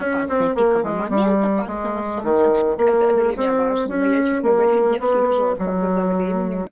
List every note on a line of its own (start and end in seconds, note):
0.00 0.27 C#4
0.28 0.55 C4
0.55 0.83 A#3
0.83 1.09 G#3
1.09 1.65 G3
1.67 2.22 G#3
2.23 2.77 D#3
2.77 3.32 A#3
3.36 3.88 C4
3.88 4.42 C#4
4.42 4.98 A#3
4.99 5.55 B3
5.58 6.67 F#3